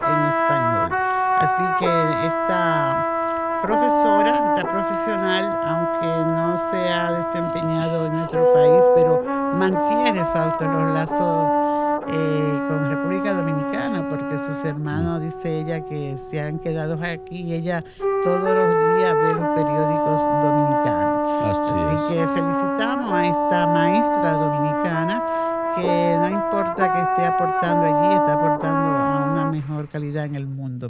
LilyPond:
\new Staff \with { instrumentName = "trombone" } { \time 4/4 \tempo 4 = 65 e'4 fis'4 e'2 | d'4 e'2.~ | e'4 b4 cis'8 d'8 e'8 cis'8 | d'4 cis'2. |
fis'2.~ fis'8 g'8 | a'4 d'2. | cis'4 d'2 e'4 | d'8 e'8 fis'4 d'4 cis'4 | }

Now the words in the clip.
en español. Así que esta profesora, esta profesional, aunque no se ha desempeñado en nuestro país, pero mantiene, Fausto, los lazos eh, con República Dominicana, porque sus hermanos, mm. dice ella, que se han quedado aquí y ella todos los días ve los periódicos dominicanos. Así, que felicitamos a esta maestra dominicana que no importa que esté aportando allí, está aportando a una mejor calidad en el mundo,